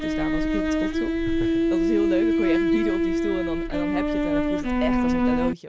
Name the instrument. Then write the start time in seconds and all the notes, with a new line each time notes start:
viola
0.00 D#4
0.92 E4
3.71 D4
4.63 B3